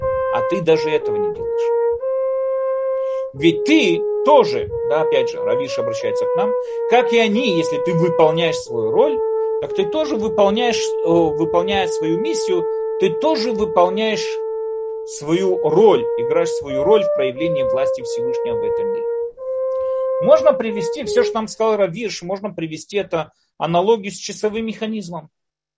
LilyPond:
\new Staff \with { instrumentName = "horn" } { \time 4/4 \tempo 4 = 90 c''4 ais'8 gis'8 ais'4 c''4~ | c''4 gis'2 ais'4 | b'8 cis''8 b'4 ais'4 b'4~ | b'4 a'4. gis'8 a'4~ |
a'1~ | a'2. ais'4~ | ais'4 d''4 c''4 ais'4~ | ais'4 c''2 ais'8 gis'8 | }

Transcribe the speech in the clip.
а ты даже этого не делаешь. Ведь ты тоже, да, опять же, Равиш обращается к нам, как и они, если ты выполняешь свою роль, так ты тоже выполняешь, э, выполняя свою миссию, ты тоже выполняешь свою роль, играешь свою роль в проявлении власти Всевышнего в этом мире. Можно привести, все, что нам сказал Равиш, можно привести это аналогию с часовым механизмом.